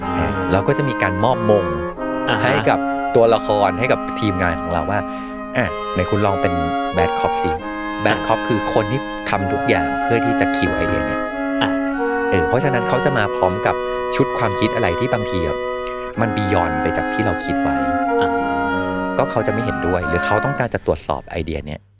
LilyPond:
<<
  \new Staff \with { instrumentName = "flute" } { \time 4/4 \tempo 4 = 93 gis'8 ais'8 c''4 cis''4 dis''4 | f''4 dis''2.~ | dis''4.~ dis''16 f''4 g''4 gis''16~ | gis''2~ gis''8 f''4.~ |
f''8 dis''4 e''4 fis''4.~ | fis''8 dis''2.~ dis''8~ | dis''4 fis''2 f''4~ | f''4 dis''2 cis''4 | }
  \new Staff \with { instrumentName = "oboe" } { \time 4/4 dis'4 gis'2.~ | gis'1~ | gis'8. c''4 cis''2 c''16~ | c''2~ c''8 gis'4.~ |
gis'2~ gis'8 fis'4 ais'8~ | ais'8 b'2.~ b'8~ | b'4 gis'2. | ais'2 gis'8 fis'8 f'4 | }
  \new Staff \with { instrumentName = "clarinet" } { \time 4/4 c'8 cis'8 dis'4 f'4 dis'4 | cis'4 c'2.~ | c'8. gis'2 ais'4 dis'16~ | dis'2~ dis'8 cis'4.~ |
cis'8 dis'4 cis'2 fis'8~ | fis'1~ | fis'4 dis'2 cis'4~ | cis'2 c'4 gis4 | }
  \new Staff \with { instrumentName = "bassoon" } { \time 4/4 gis2 f4 c4 | cis4 gis2.~ | gis4.~ gis16 cis'4 ais4 gis16~ | gis2~ gis8 cis4 cis'8~ |
cis'8 c'4 cis'4 ais4 fis8~ | fis8 b2.~ b8~ | b4 c'2 cis'8 c'8 | ais8 gis8 fis4 gis4 cis4 | }
>>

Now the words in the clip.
เออเราก็จะมีการมอบมงอ่าฮะให้กับตัวละครให้กับทีมงานของเราว่าอะไหนคุณลองเป็น bad cop สิ bad cop คือคนที่ ทำทุกอย่างเพื่อที่จะ kill ไอเดียเนี่ย อ่าเออเพราะฉะนั้นเขาจะมาพร้อมกับชุดความคิดอะไรที่บางทีแบบ มัน beyond ไปจากที่เราคิดไว้อืม ก็เขาจะไม่เห็นด้วย หรือเขาต้องการจะตรวจสอบไอเดียเนี่ย